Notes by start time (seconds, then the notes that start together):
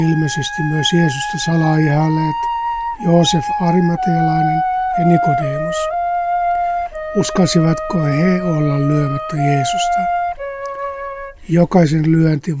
0.00 G#5
1.98 A#5
2.98 G#5
3.95 F#5
4.93 F5
5.41 D#5
5.90 F5
6.91 D#5
9.36 F5
10.37 C#5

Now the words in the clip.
ilmeisesti myös Jeesusta salaa ihailleet Joosef Arimatealainen ja Nikodemus. Uskalsivatko he olla lyömättä Jeesusta? Jokaisen lyönti